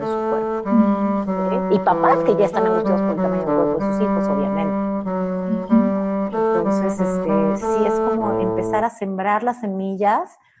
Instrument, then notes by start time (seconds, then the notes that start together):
bassoon
0.00 A3
0.64 G3
1.25 F#3
1.87 E3
2.51 A3
2.82 G3
3.16 F#3
3.44 D3
3.79 G3
5.04 F#3
5.68 G3
6.31 A3
6.63 G3
6.97 F#3
7.27 G3
7.60 A3
8.18 A2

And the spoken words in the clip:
de su cuerpo. Y papás que ya están angustiados por el tamaño del cuerpo de sus hijos, obviamente. Entonces, este, sí es como empezar a sembrar las semillas